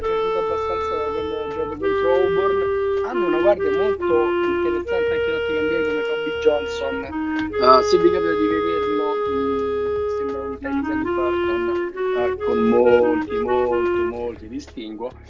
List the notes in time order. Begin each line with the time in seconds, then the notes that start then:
0.01 A4
1.80 G4
3.11 F4
3.56 G4
3.98 F4
4.84 A#4
7.08 D#4
7.50 G#4
10.60 C#4
10.81 D#4
11.03 F4
11.92 F#4
12.36 G#4
12.82 A#4
13.01 D#4
13.26 G#4
13.45 F#4
13.68 F4